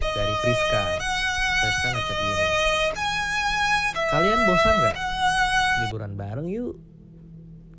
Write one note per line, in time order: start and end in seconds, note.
0.01 0.99 D#5
0.99 1.93 F#5
1.93 2.92 D#5
2.95 3.93 G#5
3.94 4.93 E5
4.95 5.92 F#5